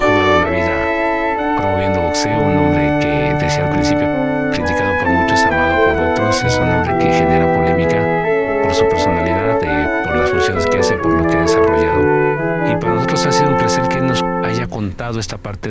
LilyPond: <<
  \new Staff \with { instrumentName = "trumpet" } { \time 4/4 \tempo 4 = 131 d''4 e''2 fis''4~ | fis''1~ | fis''2 gis''4 a''4 | g''4 fis''2 e''4~ |
e''1~ | e''4 fis''2 e''8 d''8 | cis''8 d''8 cis''8 b'2~ b'8 | a'1 | }
  \new Staff \with { instrumentName = "flute" } { \time 4/4 a'1~ | a'1~ | a'2 b'4 a'4 | b'8 c''8 a'8 c''8 b'8 a'8 g'4~ |
g'4 gis'4 a'2~ | a'2 d''8 cis''8 b'8 a'8 | gis'4 a'2 gis'4 | a'1 | }
  \new Staff \with { instrumentName = "horn" } { \time 4/4 fis'4 e'2 d'4~ | d'1~ | d'2. e'4~ | e'2 dis'4 b4~ |
b2 cis'4. d'8 | e'8 cis'8 d'8 e'8 fis'4 b4 | e'2 fis'4 e'8 d'8 | c'1 | }
  \new Staff \with { instrumentName = "tuba" } { \time 4/4 d'4 cis'2 d'4~ | d'4 d2. | d'4 c'4 b4 c'4 | b8 a8 b4 b,4 e4~ |
e2 a8 gis8 a8 b8 | cis'8 a8 d'8 cis'8 b8 a8 gis8 fis8 | e4 a4 d4 e4 | f1 | }
>>